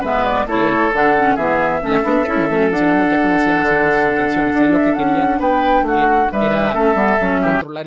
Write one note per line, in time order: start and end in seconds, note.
0.00 0.46 G#3
0.00 0.47 B3
0.00 0.45 B4
0.00 0.24 E5
0.24 0.47 D5
0.46 0.91 A3
0.46 0.92 E4
0.46 1.34 A4
0.46 0.93 C#5
0.93 1.36 D3
0.93 1.16 D4
0.93 1.36 F#5
1.16 1.38 C#4
1.34 1.81 E3
1.34 1.81 B3
1.34 1.79 G#4
1.34 2.70 E5
1.81 2.03 A3
1.81 2.03 C#4
1.81 5.38 A4
2.03 2.25 B3
2.03 2.25 D4
2.26 2.49 C#4
2.26 2.49 E4
2.49 2.70 A3
2.49 2.72 C#4
2.70 3.60 D4
2.70 6.73 D4
2.70 4.72 F#5
3.62 4.51 D3
4.53 4.96 D4
4.72 4.94 E5
4.94 5.39 C#4
4.94 5.39 F#5
5.38 5.82 B3
5.38 5.83 B4
5.38 5.86 G5
5.82 6.27 A3
5.82 6.32 F#4
5.82 6.31 F#5
6.32 6.73 G3
6.32 6.74 B4
6.32 7.61 E5
6.73 6.95 A3
6.73 6.95 C#4
6.73 7.41 A4
6.95 7.17 G3
6.95 7.17 B3
7.20 7.61 F#3
7.20 7.61 C#4
7.41 7.61 G4